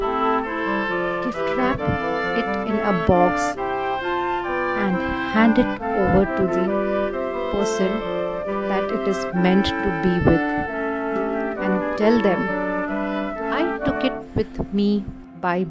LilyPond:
<<
  \new Staff \with { instrumentName = "flute" } { \time 4/4 \tempo 4 = 135 a'4 c''4 d''4 e''4 | f''2 e''4 f''4 | g''4 a''4 g''2~ | g''4 f''4 e''4 d''4 |
e''2 d''2 | e''4 g''2 fis''4 | e''2 d''4 cis''4 | d''4 e''2 d''4 | }
  \new Staff \with { instrumentName = "oboe" } { \time 4/4 e'4 a'2 b'8 cis''8 | d''2 cis''4 d''4 | c''2 d''4 c''4~ | c''8 b'8 a'4 g'8 a'8 b'4 |
c''2. b'4 | c''4 a'2.~ | a'4. g'8 fis'8 gis'8 a'4~ | a'4 b'4 a'8 g'8 fis'4 | }
  \new Staff \with { instrumentName = "clarinet" } { \time 4/4 c'4 e'4 f'4 g'4 | a'1 | g'4 f'2 e'4 | d'4 c'8 d'8 e'8 f'8 g'4~ |
g'4 a'2 g'4~ | g'4 e'2 d'4 | cis'2 d'4 e'4 | d'2 cis'4 a4 | }
  \new Staff \with { instrumentName = "bassoon" } { \time 4/4 a4. g8 f4 e4 | d8 e8 f8 g8 a4 d'4 | e'4 f'4 b4 c'4 | g4 a8 b8 c'4 g4 |
c'8 b8 a8 g8 f4 g4 | c'4 cis'2 d'4 | a2 b4 a8 g8 | fis4 g4 a4 d4 | }
>>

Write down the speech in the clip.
Gift wrap it in a box and hand it over to the person that it is meant to be with. And tell them, I took it with me by